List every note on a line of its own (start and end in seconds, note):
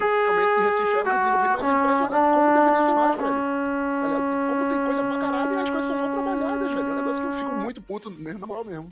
0.00 1.05 G#4
1.05 1.58 F#4
1.61 2.11 C#4
2.11 3.17 D4
3.19 7.69 C#4